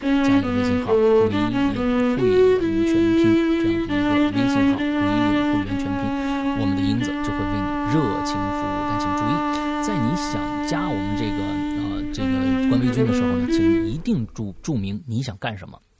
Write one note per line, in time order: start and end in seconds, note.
0.02 0.42 C#4
0.42 0.86 B3
0.87 1.30 A3
1.32 1.51 D4
1.51 1.73 C#4
1.75 2.17 B3
2.17 2.59 F#4
2.59 3.89 E4
3.89 4.32 D4
4.32 4.76 C#4
4.77 5.64 D4
5.68 6.98 C#4
6.99 12.17 D4
12.17 12.83 C4
12.84 12.95 B3
12.96 13.06 A3
13.06 13.48 B3
13.48 13.91 E4